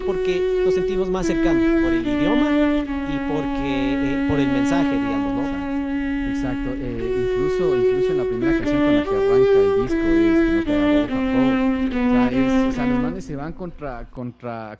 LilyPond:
\new Staff \with { instrumentName = "viola" } { \time 4/4 \tempo 4 = 146 fis'2. e'4~ | e'4 d'2 cis'4~ | cis'1~ | cis'1~ |
cis'4 fis'2.~ | fis'8 e'8 d'4 g'2 | e'2 d'4 c'4~ | c'4 b4 c'4 b4 | }